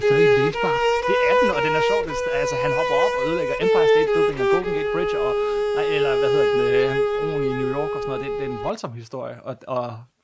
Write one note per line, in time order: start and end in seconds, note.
0.00 0.52 G#4
0.52 1.02 A#4
1.02 1.52 B4
1.52 2.04 A#4
2.08 3.59 B4
3.59 4.07 A4
4.07 4.32 G#4
4.37 4.62 G4
4.63 8.69 G#4